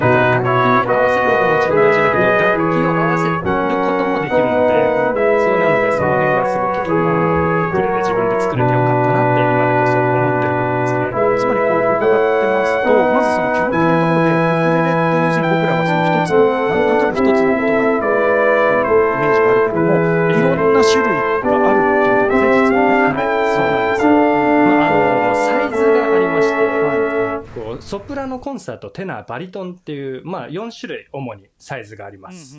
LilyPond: <<
  \new Staff \with { instrumentName = "trumpet" } { \time 4/4 \tempo 4 = 70 b'8 cis''8 dis''4 e''8 dis''8 cis''4 | fis''2 e''4 dis''8 cis''8~ | cis''2 b'2~ | b'4 e''4 fis''2 |
gis''2 g''4 fis''4 | e''4 d''4 c''4 b'4 | c''4 d''4 e''8 f''8 g''4 | f''2 e''2 | }
  \new Staff \with { instrumentName = "horn" } { \time 4/4 fis'4 b'2. | ais'4 b'2.~ | b'4 ais'4 fis'2~ | fis'4 b'4 cis''4 b'4~ |
b'2. a'4 | g'8 a'8 b'4 a'4 gis'4 | a'4 g'2 a'4~ | a'4 b'4 a'2 | }
  \new Staff \with { instrumentName = "trombone" } { \time 4/4 dis'8 e'8 fis'4 gis'2 | cis'4 dis'4 e'4 fis'4 | gis'4 fis'8 e'8 d'2~ | d'4 e'2 dis'4 |
e'2~ e'8 d'8 c'8 d'8 | e'1~ | e'4 d'4 c'8 d'8 e'4 | d'2 cis'2 | }
  \new Staff \with { instrumentName = "tuba" } { \time 4/4 b,4 b8 ais8 gis8 fis8 e4 | fis4 b8 ais8 gis4 fis4 | e4 fis4 b,2~ | b,4 gis4 a4 b4 |
e2. a8 b8 | c'4 gis4 a4 e4 | a4 b4 c'4 cis'4 | d'4 gis4 a2 | }
>>